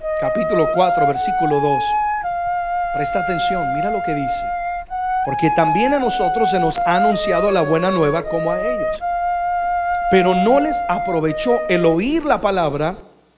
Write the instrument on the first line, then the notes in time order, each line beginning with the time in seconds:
flute
0.00 D#5
0.74 F5
1.12 F#5
1.50 G#5
2.23 F5
4.88 F#5
5.24 G#5
5.98 F#5
6.74 F5
7.12 D#5
7.47 C#5
8.22 D#5
8.99 F5
11.23 D#5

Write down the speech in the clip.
capítulo 4, versículo 2. Presta atención, mira lo que dice. Porque también a nosotros se nos ha anunciado la buena nueva como a ellos. Pero no les aprovechó el oír la palabra